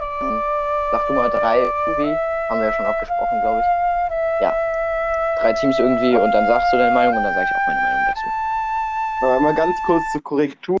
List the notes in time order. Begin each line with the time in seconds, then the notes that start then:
0.00 D5
2.03 E5
3.07 F5
4.09 E5
6.11 F5
7.12 G5
8.14 A5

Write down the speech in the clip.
Und sag du mal drei irgendwie. Haben wir ja schon abgesprochen, glaube ich. Ja. Drei Teams irgendwie und dann sagst du deine Meinung und dann sage ich auch meine Meinung dazu. Aber mal ganz kurz zur Korrektur.